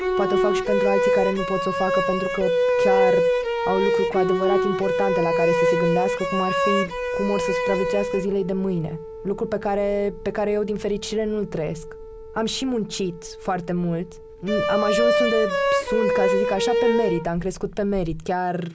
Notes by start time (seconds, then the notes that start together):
0.00 F#4
0.65 B4
1.36 C#5
2.40 B4
3.43 A#4
4.13 F#4
4.82 B4
6.18 C#5
6.89 B4
8.25 A4
14.47 D5
15.48 C#5
15.86 B4
16.55 A#4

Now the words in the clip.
Poate o fac și pentru alții care nu pot să o facă pentru că chiar au lucruri cu adevărat importante la care să se gândească, cum ar fi cum or să supraviețuiască zilei de mâine. Lucruri pe care, pe care eu, din fericire, nu-l trăiesc. Am și muncit foarte mult. Am ajuns unde sunt, ca să zic așa, pe merit. Am crescut pe merit. Chiar